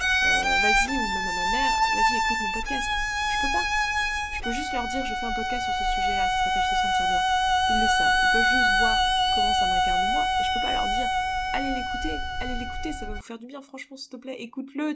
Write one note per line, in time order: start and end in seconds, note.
0.00 0.43 F#5
0.43 0.87 G5
0.87 2.64 A5
2.65 4.42 G#5
4.42 13.21 F#5